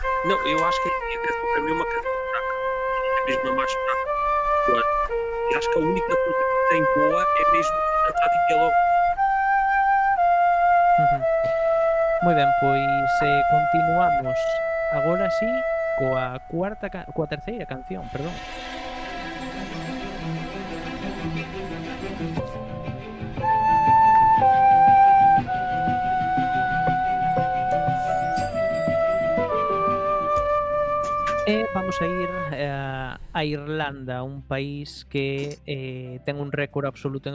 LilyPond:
\new Staff \with { instrumentName = "flute" } { \time 4/4 \tempo 4 = 59 c''4 ais'4 c''2 | d''4 ais'4 c''4 d''8 dis''8 | f''4 g''4 f''4 e''4 | f''2 e''2 |
fis''1~ | fis''2. a''4 | g''4 fis''2. | e''4 d''2 cis''4 | }